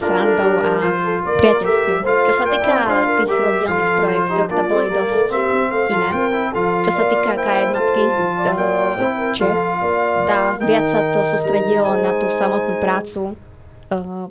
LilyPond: <<
  \new Staff \with { instrumentName = "trumpet" } { \time 4/4 \tempo 4 = 147 ais'2 c''4 d''4 | e''4 f''4 g''4 f''4 | e''4 f''4 c''4 d''4~ | d''4 e''4 f''4 g''4 |
f''2 g''4 a''4~ | a''4 g''2 f''4~ | f''2 g''2 | ais''4 gis''2. | }
  \new Staff \with { instrumentName = "horn" } { \time 4/4 f'4 g'8 ais'4 a'8 ais'4~ | ais'4 c''4 d''4 c''8 ais'8~ | ais'4 a'4. g'8 f'4 | ais'8 a'8 g'4 c''8 a'8 ais'4 |
a'4 d''4 c''2~ | c''8 d''16 e''16 d''4 c''8 ais'8 a'4 | d''2 ais'2~ | ais'4 c''2. | }
  \new Staff \with { instrumentName = "trombone" } { \time 4/4 d'2 f'2 | g'4 f'4. e'8 f'4 | g'4 f'4. dis'8 d'8 c'8 | ais4 c'4. f'4 e'8 |
f'2 e'4 f'4~ | f'2 e'4 f'4~ | f'2 dis'2~ | dis'1 | }
  \new Staff \with { instrumentName = "tuba" } { \time 4/4 ais8 a8 g4 f4 ais4 | a8 g8 a4 ais8 c'8 d'4 | g4 f2 ais8 a8 | g8 a8 ais8 c'8 a8 f8 c'4 |
f4 ais2 a8 g8 | f4 ais4 c'4 f4 | ais2 dis2 | g4 gis2. | }
>>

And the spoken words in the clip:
srandou a priateľstiev. Čo sa týka tých rozdielných projektov, to boli dosť iné. Čo sa týka K1 Čech, tá, viac sa to sústredilo na tú samotnú prácu. Uh,